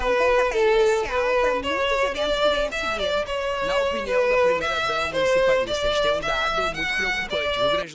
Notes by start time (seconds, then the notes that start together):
0.00 B4
0.53 A4
1.08 B4
1.62 C#5
2.14 D5
2.71 E5
2.98 D5
3.26 C#5
4.07 B4
4.61 E5
5.12 C5
5.66 D5
6.22 E5
6.73 F#5
7.30 D5